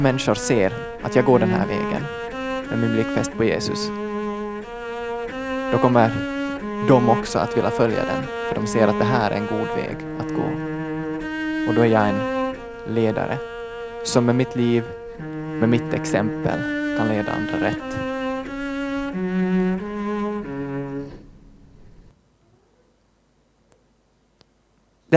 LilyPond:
\new Staff \with { instrumentName = "cello" } { \time 4/4 \tempo 4 = 91 cis'8 b8 ais8 gis8 fis8 gis8 ais8 c'8 | cis'4 gis2 ais4 | c'4 cis'4 gis4 ais4 | c'8 ais8 gis4 ais4 dis4~ |
dis4 dis'4 c'4 ais4~ | ais2. dis4~ | dis4 d'4 dis'4 c'4 | cis'4 fis4 gis4 cis4 | }